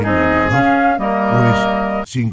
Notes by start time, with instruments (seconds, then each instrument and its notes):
0.00 bassoon C4, clarinet D#4, oboe G#4, flute D#5
0.51 clarinet C#4, bassoon C#4, flute F5
0.97 bassoon G3, clarinet A#3, oboe A#4, flute D#5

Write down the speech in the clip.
engañador, pues sin